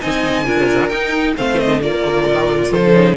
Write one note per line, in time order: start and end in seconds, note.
0.00 0.46 C4
0.00 0.44 D#4
0.00 0.44 D#5
0.00 0.88 G#5
0.44 0.91 D4
0.44 0.89 F4
0.44 1.34 A#4
0.88 1.36 D#4
0.88 1.33 G5
1.36 1.81 A3
1.36 1.81 C4
1.36 1.81 C5
1.36 1.59 F5
1.59 1.81 D#5
1.81 2.25 A#3
1.81 2.92 F4
1.81 2.71 A#4
1.81 2.71 D5
2.26 2.71 A#2
2.71 3.14 F3
2.71 3.14 A4
2.71 3.14 C5
2.92 3.14 D#4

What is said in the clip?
wszystkich imprezach, to kiedy oglądałem sobie